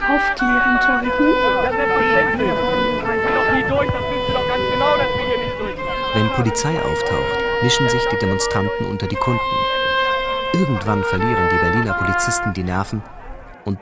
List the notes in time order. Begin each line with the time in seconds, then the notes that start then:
0.00 G4
0.38 F#4
1.03 B4
1.70 A4
2.37 B4
3.03 A4
3.75 B4
5.76 C5
6.45 A#4
9.13 C5
10.85 A#4
11.18 A4
11.87 F4